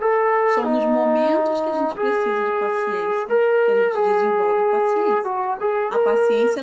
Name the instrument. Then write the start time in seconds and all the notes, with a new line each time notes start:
trombone
0.00 A4
0.63 D#4
1.96 G#4
3.29 A#4
3.94 G#4
5.24 F#4
5.60 G#4
5.93 A#4